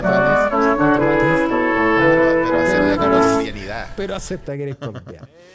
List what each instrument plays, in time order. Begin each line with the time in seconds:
0.00 bassoon F#3, clarinet A3, oboe F#4, flute D5
0.22 bassoon G#3, clarinet B3
0.49 bassoon A3, clarinet C#4, oboe E4, flute C#5
0.75 bassoon D3, clarinet D4, oboe F#4
0.97 clarinet E4, oboe G#4, flute B4
1.28 bassoon C#3
1.48 bassoon B2, oboe A4, flute C#5
1.74 bassoon A2
1.98 bassoon E3, flute B4
2.48 bassoon E2, oboe G#4
2.74 clarinet D4
2.95 bassoon A2, clarinet C#4, oboe E4, flute A4